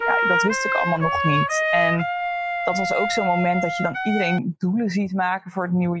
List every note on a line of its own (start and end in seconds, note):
0.00 0.49 A#4
0.49 0.98 C5
1.00 1.48 C#5
1.48 1.97 D#5
1.98 3.94 F5
3.94 4.38 F#5